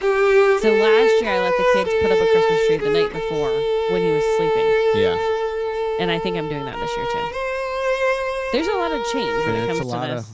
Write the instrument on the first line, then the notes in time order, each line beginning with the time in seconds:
violin
0.01 G4
0.60 A4
1.25 B4
1.84 A4
2.79 G#4
3.13 A4
6.72 A#4
7.32 C5
8.59 A#4